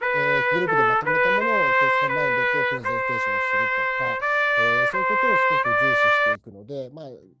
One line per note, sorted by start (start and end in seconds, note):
0.01 0.67 B4
0.67 1.02 A4
1.05 1.40 B4
1.40 2.08 C5
2.08 2.79 B4
2.84 4.21 C5
4.21 4.92 D5
4.93 5.63 C5
5.64 6.34 D5